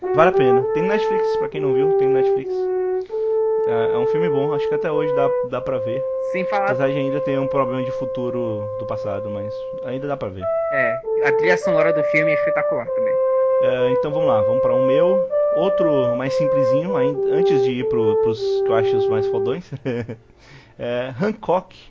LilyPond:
\new Staff \with { instrumentName = "horn" } { \time 4/4 \tempo 4 = 98 fis'8 g'8 a'4. g'4. | fis'4 a'2. | b'4 c''2.~ | c''1~ |
c''4 e''4 a'4 d''4~ | d''4 c''4. b'8 c''4~ | c''4 d''4. c''4 b'8 | g'4 a'4 g'2 | }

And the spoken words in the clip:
Vale a pena. Tem Netflix, pra quem não viu, tem Netflix. É, é um filme bom, acho que até hoje dá, dá pra ver. Sem falar. Apesar de ainda ter um problema de futuro do passado, mas ainda dá pra ver. É, a trilha sonora do filme é espetacular também. É, então vamos lá, vamos pra um meu. Outro mais simplesinho, ainda, antes de ir pro, pros que eu acho os mais fodões. é Hancock.